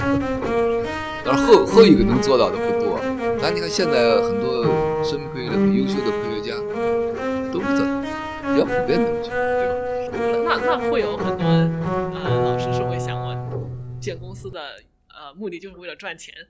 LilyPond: \new Staff \with { instrumentName = "double bass" } { \time 4/4 \tempo 4 = 142 cis'8 c'8 ais4 dis'4 cis'4 | g4 gis4 ais4 c'8 ais8 | gis4 ais2 dis4~ | dis4 g4 gis2 |
ais4 c'4 cis'4 dis'4 | cis'8 b8 ais4 b2 | ais4 b8 ais8 gis8 fis8 e4 | fis4 b,2. | }